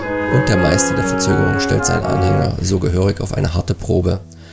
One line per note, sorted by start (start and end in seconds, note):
0.00 0.28 G#3
0.00 0.52 D#4
0.00 1.24 G#4
0.00 0.52 B4
0.29 0.49 F#3
0.49 0.99 F3
0.49 1.76 C#4
0.49 0.75 C#5
0.75 1.00 B4
1.00 1.51 F#3
1.00 1.49 A#4
1.27 1.77 F#4
1.51 2.01 C#3
1.51 2.00 G#4
1.76 2.01 B3
1.76 2.00 F4
2.00 2.51 F#2
2.00 2.50 A#3
2.00 2.49 C#4
2.00 2.50 F#4